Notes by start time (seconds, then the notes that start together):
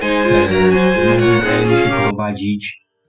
0.00 G#3 D#4 C5 G#5
0.24 F4
0.46 F#3 F#4 A#4 A#5
0.70 C5 G#5
0.95 G#3 F4
1.18 A#3 C#5 F#5
1.42 C4 D#4 G#4
1.64 C#4 F4 F5
1.88 G4 A#4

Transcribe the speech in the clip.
e, znowu dajemy się prowadzić,